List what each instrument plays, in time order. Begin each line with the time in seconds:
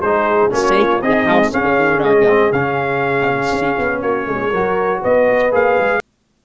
0.00 tuba G#3, trombone D#4, horn G#4, trumpet C5
0.50 tuba A#3, trombone C#4, horn F#4, trumpet C#5
0.78 horn F4
1.01 tuba C4, horn D#4, trombone G#4, trumpet D#5
1.29 trombone G#3
1.50 trombone C#4, tuba C#4, horn G#4, trumpet F5
2.03 tuba G#3, trumpet D#5
2.27 trombone C4
2.51 tuba C#3, trombone C#4, trumpet F5
3.52 tuba C#4
3.78 tuba B3
4.01 tuba A#3, horn F#4, trumpet C#5
4.27 tuba G#3, horn G#4
4.49 tuba F#3, trombone F#4, horn A#4
5.01 tuba B3, horn B4, trumpet D#5
5.51 tuba A#3, trombone G#4, trumpet F5
5.78 tuba G#3